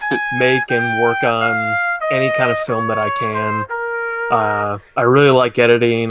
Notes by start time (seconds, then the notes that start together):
0.00 G#5
0.68 G5
1.40 F5
2.00 D#5
2.68 C#5
3.33 C5
3.69 A#4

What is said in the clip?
make and work on any kind of film that I can. Uh, I really like editing.